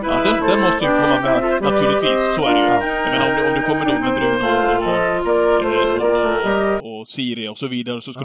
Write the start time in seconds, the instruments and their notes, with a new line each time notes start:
0.00 clarinet E4, oboe B4, flute E5
0.06 bassoon G#3
0.38 bassoon A3, oboe A4, flute C5
0.79 bassoon B3, clarinet D4, oboe G4, flute D5
1.22 bassoon C4, clarinet E4, flute E5
1.39 clarinet F4, oboe A4
1.49 oboe C5
1.59 bassoon G3, clarinet G4, oboe B4, flute D5
2.00 bassoon C4, oboe C5, flute D#5
2.41 bassoon D4, clarinet F4, oboe A#4, flute F5
2.79 clarinet D#4, bassoon D#4, flute G5
3.21 bassoon D#3
3.60 bassoon D#4
3.84 bassoon D4
4.00 bassoon C4, oboe C5
4.19 bassoon A#3
4.40 bassoon A3, clarinet F4, flute F5
4.80 bassoon F3, oboe A4, flute D#5
5.24 bassoon A#3, oboe A#4, flute D5
5.60 bassoon A3, oboe C5, flute C5
5.98 bassoon A#3, oboe A#4, flute D5
6.22 bassoon A3
6.41 bassoon G3, clarinet G4, flute D#5